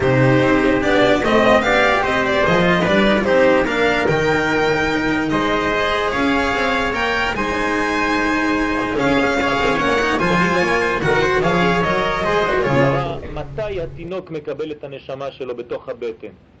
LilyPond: <<
  \new Staff \with { instrumentName = "violin" } { \time 4/4 \tempo 4 = 147 c''2 d''4 dis''4 | f''4 dis''8 d''8 dis''4 d''4 | c''4 f''4 g''2~ | g''4 dis''2 f''4~ |
f''4 g''4 gis''2~ | gis''2 f''2 | fis''4 gis''2 fis''4 | f''4 dis''2 cis''4 | }
  \new Staff \with { instrumentName = "trumpet" } { \time 4/4 g'2. dis''4 | d''4 c''2 b'4 | g'4 ais'2.~ | ais'4 c''2 cis''4~ |
cis''2 c''2~ | c''2 gis'4 cis''4~ | cis''4 c''4 cis''8 c''8 ais'8 c''8 | cis''2 c''4 gis'4 | }
  \new Staff \with { instrumentName = "cello" } { \time 4/4 dis'2 d'4 c'4 | g'2 gis'8 f'8 d'8 dis'16 f'16 | dis'4 d'4 dis'2~ | dis'2 gis'2~ |
gis'4 ais'4 dis'2~ | dis'2 cis'4 gis'4 | cis'8 dis'8 f'2 fis'4 | gis'4 ais'4 gis'8 fis'8 f'4 | }
  \new Staff \with { instrumentName = "double bass" } { \time 4/4 c4 c'4 b4 a4 | b4 c'4 f4 g4 | c'4 ais4 dis2~ | dis4 gis2 cis'4 |
c'4 ais4 gis2~ | gis2 cis'4. c'8 | ais4 f4 ais4 dis4 | f4 fis4 gis4 cis4 | }
>>